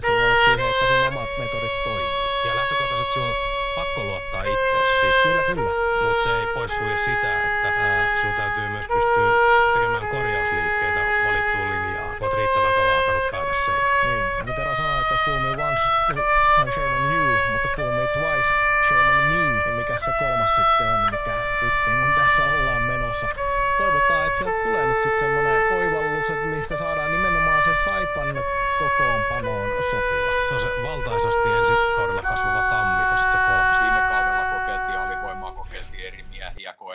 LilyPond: \new Staff \with { instrumentName = "oboe" } { \time 4/4 \tempo 4 = 54 ais'8 c''8 cis''2. | c''4 ais'4 gis'2 | ais'4 gis'2 c''4 | cis''4 dis''4 e''8 d''8 cis''4 |
d''2 e''4 d''4~ | d''4 cis''4 a'2 | d''4. cis''4 b'4. | ais'4 fis'2. | }